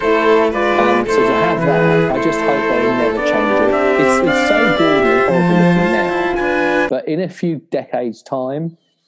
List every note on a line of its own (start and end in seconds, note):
0.00 0.53 A3
0.00 0.52 E4
0.00 0.50 A4
0.00 0.49 C5
0.50 1.06 G#3
0.50 1.05 F4
0.50 1.03 B4
0.50 1.06 D5
1.04 1.57 A3
1.04 3.19 E4
1.04 1.57 A4
1.04 1.60 C5
1.57 2.10 E3
1.57 2.13 G#4
1.57 2.13 B4
2.11 3.15 A3
2.11 3.46 A4
2.11 3.16 C5
3.15 3.68 B3
3.15 3.98 D4
3.15 3.69 D5
3.46 4.26 G4
3.71 4.24 C4
3.71 4.24 E5
3.98 4.51 C4
4.24 4.77 D4
4.24 5.03 D5
4.24 4.77 F5
4.53 4.79 B3
4.77 5.04 E4
4.77 5.32 G4
4.77 5.30 E5
5.03 5.29 F4
5.03 6.36 C5
5.29 5.82 F3
5.29 6.89 F4
5.29 6.34 A5
5.83 6.08 F4
6.08 6.35 E4
6.34 6.89 D4
6.34 6.89 B4
6.34 6.87 G#5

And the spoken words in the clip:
Yeah. Um, so to have that, I just hope that they never change it. It's it's so gaudy and horrible looking now, but in a few decades' time,